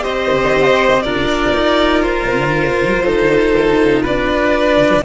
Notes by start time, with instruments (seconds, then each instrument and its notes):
0.00 cello C4, viola G4, violin C5 D#5
1.02 cello D4, viola F4, violin A#4 D5
1.53 cello D#4
2.02 cello F4, violin C5
3.04 cello D#4, violin A4
4.02 cello D4, violin B4 D5